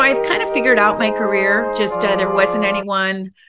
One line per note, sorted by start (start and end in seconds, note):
0.00 0.97 D#3
0.00 1.88 D#4
0.00 0.96 G4
0.00 0.96 A#4
0.96 1.91 G#3
0.96 2.83 G#4
0.96 1.89 C5
1.89 2.83 F3
1.89 2.83 F4
1.89 2.83 D5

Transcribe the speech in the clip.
I've kind of figured out my career. Just uh, there wasn't anyone